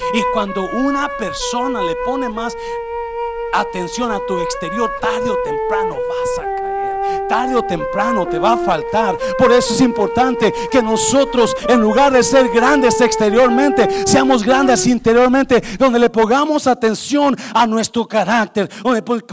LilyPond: \new Staff \with { instrumentName = "flute" } { \time 4/4 \tempo 4 = 129 b'4 cis''2 b'4~ | b'4 ais'2.~ | ais'8. b'4 cis''4 b'4 a'16~ | a'8. b'4 g'2~ g'16~ |
g'8. c''4 f'4 ais'4 c''16~ | c''8. ais'2~ ais'16 a'4 | ais'8 c''8 d''8 c''8 ais'4 a'4~ | a'8 g'16 a'16 g'2 fis'4 | }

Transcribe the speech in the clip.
Y cuando una persona le pone más atención a tu exterior, tarde o temprano vas a caer, tarde o temprano te va a faltar. Por eso es importante que nosotros, en lugar de ser grandes exteriormente, seamos grandes interiormente, donde le pongamos atención a nuestro carácter, donde